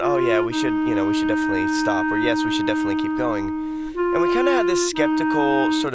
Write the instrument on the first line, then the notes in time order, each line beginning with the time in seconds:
clarinet
0.00 F4
0.47 D#4
3.94 F4
4.91 D#4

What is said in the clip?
oh, yeah, we should, you know, we should definitely stop, or yes, we should definitely keep going. And we kind of had this skeptical sort